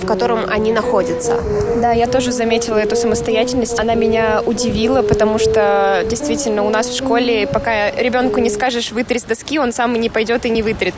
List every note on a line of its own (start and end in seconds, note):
0.00 0.79 F#3
0.82 1.23 B3
1.23 1.43 A#3
1.43 1.64 G#3
1.65 2.05 A#3
2.05 2.46 B3
2.46 2.66 A#3
2.70 2.88 G#3
2.88 3.28 A#3
3.28 3.68 B3
3.68 3.89 A#3
3.92 4.11 G#3
4.11 4.52 A#3
4.55 4.75 B3
4.76 4.93 A3
4.93 5.34 G#3
5.35 6.18 A3
6.19 6.35 D4
6.35 6.56 C#4
6.57 6.98 B3
6.99 7.40 C4
7.40 8.21 C#4
8.21 8.62 G#3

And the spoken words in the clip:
в котором они находятся. Да, я тоже заметила эту самостоятельность она меня удивила, потому что действительно у нас в школе, пока ребенку не скажешь вытри с доски, он сам не пойдет и не вытрет.